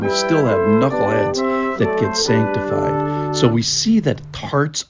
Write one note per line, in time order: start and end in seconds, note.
0.00 0.45 G3
0.00 0.90 E4
0.00 0.44 B4
0.00 0.45 G5
0.45 0.90 A3
0.45 0.88 A4
0.45 0.89 C5
0.88 1.34 B3
0.88 1.35 D4
0.88 1.77 G4
0.88 1.34 D5
1.34 1.75 C4
1.34 1.80 C4
1.34 1.79 E5
1.75 2.20 F#3
1.75 2.25 A3
1.75 2.45 A4
1.75 2.01 D5
2.02 2.25 C5
2.25 2.67 G3
2.25 3.59 D4
2.25 2.68 B4
2.45 3.12 G4
2.67 3.56 D3
2.67 3.57 A4
3.12 3.56 F#4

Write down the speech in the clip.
we still have knuckleheads that get sanctified. So we see that hearts